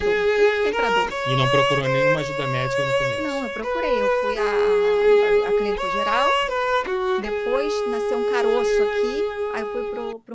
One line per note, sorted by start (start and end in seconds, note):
0.00 0.72 G#4
0.72 1.08 A#4
1.10 1.82 C#5
1.83 2.17 C5
2.17 3.61 C#5
3.63 4.35 B4
4.35 5.77 G#4
5.77 6.48 C#5
6.48 6.84 B4
6.86 7.22 F#4
7.24 10.13 G#4